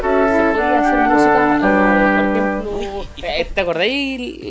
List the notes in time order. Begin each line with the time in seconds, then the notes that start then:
0.00 C#4 F#4 A4 E5
0.29 E4
0.53 D4 F#5
0.84 G4
1.08 D3 A4
1.61 G3 G4 B4